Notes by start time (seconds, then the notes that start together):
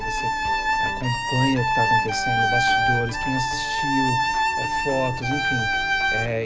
0.00 A5
1.02 A#5
1.56 A5
2.08 G5
3.12 A5
5.21 G5